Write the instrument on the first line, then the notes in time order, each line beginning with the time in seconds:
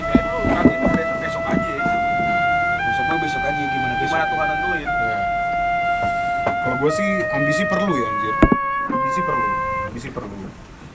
trumpet
0.00 E5
1.77 F5
2.78 G5
4.84 F5
6.87 D#5
7.87 C#5
8.91 C5